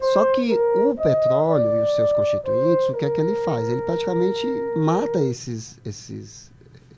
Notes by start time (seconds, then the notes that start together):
0.00 C5
0.47 A#4
0.97 D#5
1.47 D5
2.44 C5
2.93 A#4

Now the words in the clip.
Só que o petróleo e os seus constituintes, o que é que ele faz? Ele praticamente mata esses, esses,